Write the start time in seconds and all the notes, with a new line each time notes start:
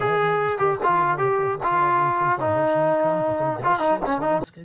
0.00 G#4
0.58 G4
0.83 F4
1.18 G4
1.63 F4
2.39 D#4
3.63 F4
3.79 D#4
4.05 C#4
4.21 D#4